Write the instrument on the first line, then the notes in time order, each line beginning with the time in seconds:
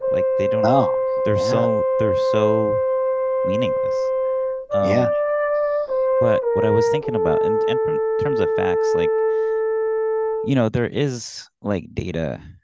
horn
0.00 C5
4.70 D5
5.88 C5
6.42 A#4
7.03 A4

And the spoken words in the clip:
Like, they don't, Oh, they're yeah, so, they're so meaningless. yeah, Um, but what I was thinking about, and, and in terms of facts, like, you know, there is like data